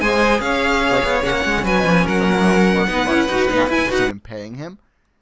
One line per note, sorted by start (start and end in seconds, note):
0.00 0.40 G#3
0.00 1.23 G#4
0.00 0.41 C5
0.00 0.40 G#5
0.40 1.01 C#4
0.40 1.63 C#5
0.40 1.22 F5
1.03 1.23 B3
1.23 1.44 A#3
1.23 2.87 C#4
1.23 1.65 F#5
1.44 1.64 G#3
1.63 1.84 F#3
1.63 2.04 B4
1.63 2.07 G#5
1.84 2.04 F3
2.05 2.87 F#3
2.05 2.86 A#4
2.05 3.70 F#5
2.87 3.07 B3
2.87 3.07 D#4
2.87 4.10 B4
3.08 3.27 C#4
3.08 3.28 E4
3.27 3.48 D#4
3.27 3.49 F#4
3.49 3.68 B3
3.49 3.69 D#4
3.68 3.89 E4
3.68 3.88 E4
3.68 3.91 G#5
3.88 4.10 D#4
3.88 4.08 F#4
3.88 4.11 F#5